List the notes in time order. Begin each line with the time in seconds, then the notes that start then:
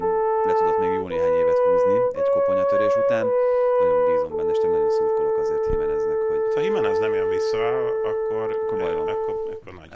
0.00 A4
1.10 B4
2.14 C#5
3.20 B4
4.30 A4